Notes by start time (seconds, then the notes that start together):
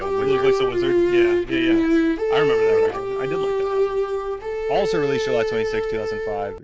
0.00 G4
0.71 F4
1.49 E4
2.17 A4
2.92 G4
4.41 A4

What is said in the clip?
a He wizard. looks like a wizard. Yeah, yeah, yeah. Yes. I remember that Great record. I did like that album. Also released July 26, 2005,